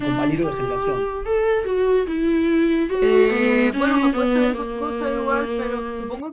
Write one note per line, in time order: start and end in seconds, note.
0.00 0.38 D4
0.43 1.25 G4
1.25 1.65 A4
1.65 2.06 F#4
2.07 2.89 E4
2.89 3.29 F#4
3.29 3.71 B3
3.73 4.13 C#4
4.13 4.53 B3
4.53 6.19 A#3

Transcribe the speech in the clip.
compañeros de generación. Eh, bueno, me cuesta ver esas cosas igual, pero supongo